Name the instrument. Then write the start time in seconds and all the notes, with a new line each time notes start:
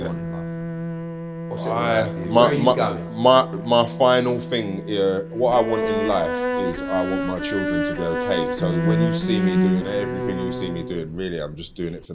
cello
0.00 E3
5.54 A3
6.12 B3
6.75 C#4
7.37 D4
7.96 B3
8.59 E3
9.21 F#3
9.80 B2